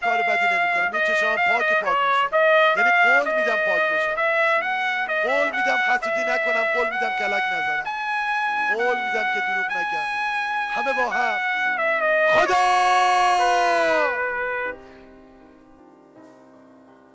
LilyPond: \new Staff \with { instrumentName = "trumpet" } { \time 4/4 \tempo 4 = 130 f''2 dis''4 f''8 dis''8 | cis''4 dis''4 f''4 dis''4~ | dis''4 e''4 fis''4 dis''8 e''8 | fis''4 e''2 fis''4~ |
fis''4 gis''2 fis''4~ | fis''4 gis''2. | fis''4. e''8 dis''4 cis''4~ | cis''4 b'2. | }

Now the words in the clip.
کار بدی نمی‌کنم. یعنی چشام پاک پاک میشه. یعنی قول میدم پاک بشم. قول میدم حسودی نکنم قول میدم کلک نذارم. قول میدم که دروغ نگم. همه با هم. خدا!